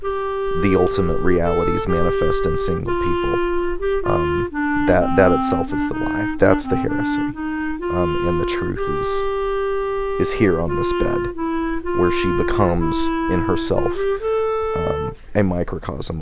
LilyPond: \new Staff \with { instrumentName = "clarinet" } { \time 4/4 \tempo 4 = 127 g'2. a'4 | g'2 f'2 | g'8 f'4 d'4 c'4. | d'8 dis'4 d'8 c'8 d'4 dis'8~ |
dis'8 f'2 g'4.~ | g'2~ g'8 f'4. | e'4 f'2 e'4~ | e'4 f'8 g'8 a'2 | }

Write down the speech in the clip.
the ultimate realities manifest in single people. Um, that that itself is the lie. That's the heresy, um, and the truth is is here on this bed, where she becomes in herself um, a microcosm